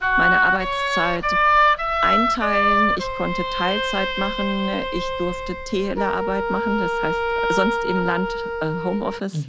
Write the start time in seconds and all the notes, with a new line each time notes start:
0.00 F#4
0.59 C#5
1.22 D5
1.77 E5
2.40 D5
2.99 C5
5.95 A#4